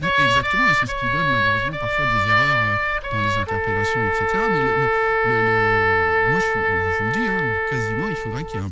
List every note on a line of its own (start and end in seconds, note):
0.01 0.42 C#5
0.42 0.85 D5
0.87 1.71 C#5
1.71 3.01 D5
3.02 3.45 C#5
3.46 8.62 A4